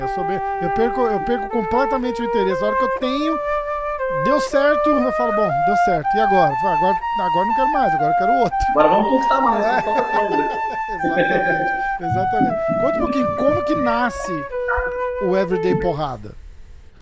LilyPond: \new Staff \with { instrumentName = "flute" } { \time 4/4 \tempo 4 = 120 g'2. a'4 | ais'4 c''4 d''2 | c''4 d''4 dis''4 f''4 | g''4 a''4 ais''4 a''8 g''8 |
f''4 g''8 a''8 ais''4 a''4~ | a''2 g''2 | fis''4 e''4 d''2 | cis''4 b'2 a'4 | }